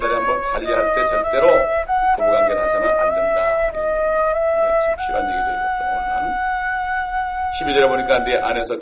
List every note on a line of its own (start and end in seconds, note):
0.00 0.59 C#5
0.63 1.23 D#5
1.23 1.85 E5
1.86 2.17 F#5
2.18 2.49 E5
2.49 3.09 D#5
3.09 3.71 E5
3.72 4.33 D#5
4.33 4.95 E5
4.97 8.67 F#5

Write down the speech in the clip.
달에 한번 관리할 때 절대로 부부관계를 해서는 안 된다. 이런 얘기입니다. 이거 참 필요한 얘기죠. 이것도 오늘 나는 12절에 보니까 네 안에서